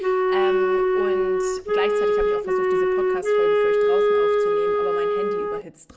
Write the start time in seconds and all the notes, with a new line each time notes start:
0.00 F#4
1.65 G#4
2.43 F#4
3.21 G#4